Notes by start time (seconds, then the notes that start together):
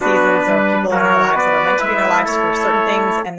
0.00 B3 D4 F#4 B4
0.42 G3 B4
0.90 F#3 F#4 A#4 C#5
1.33 B3 B4 D5
1.79 G#3 E4 E5
2.24 A3 A4 C#5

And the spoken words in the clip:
seasons or people in our lives that are meant to be in our lives for certain things and